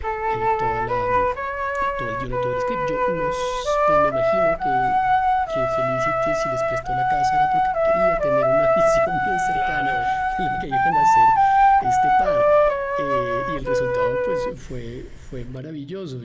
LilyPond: \new Staff \with { instrumentName = "flute" } { \time 4/4 \tempo 4 = 132 a'2 b'4 cis''4~ | cis''4 b'2. | d''4 e''4 fis''2 | e''2. fis''4~ |
fis''4 e''4 d''8 e''4. | fis''2.~ fis''8 g''8 | a''4 g''4 fis''4 d''4 | cis''2 b'2 | }